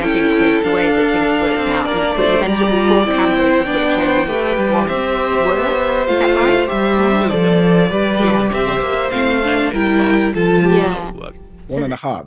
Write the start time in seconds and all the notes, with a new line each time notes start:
0.00 C#4 E4 A4 G5
0.62 D4 F5
1.56 C4
1.84 A#3 A#4 D5
2.15 A3 C5
2.45 G3 G4 D5 A#5
2.72 F4
3.04 C4 E4 G5
3.37 C5
3.65 B3 D4 D5
3.97 C5
4.27 A3 G4 B4
4.57 G3
4.87 C4 C5 E5
5.48 B3
6.06 A3 F4 F5
6.66 G3 G4 E5
7.29 F3 A4 D5
7.89 G3 G4 B4
8.53 C4 C5 E5
8.80 A#3
9.10 A3 C4 F5
9.43 D4
9.72 G3 E4 A#4 G5
10.33 F3 F4 A4 A5
10.64 G4